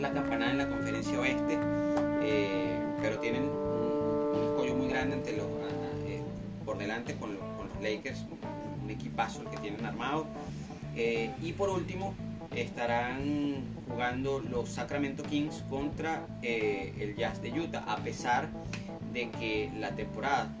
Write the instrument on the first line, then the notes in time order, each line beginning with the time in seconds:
bassoon
0.00 C#4
1.03 D4
3.14 D3
6.28 A3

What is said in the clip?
la campanada en la conferencia oeste, eh, pero tienen un, escollo muy grande entre los, ah, ah, eh, por delante con los, Lakers, un equipazo el que tienen armado. y por último, estarán jugando los Sacramento Kings contra el Jazz de Utah, a pesar de que la temporada